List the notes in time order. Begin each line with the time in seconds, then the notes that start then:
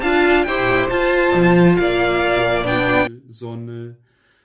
0.00 D4 F4 F5 A5
0.43 E4 G4 C5 G5
0.89 F4 A5
1.34 F3
1.76 A#3 D5 F5
2.63 B3 D4 G5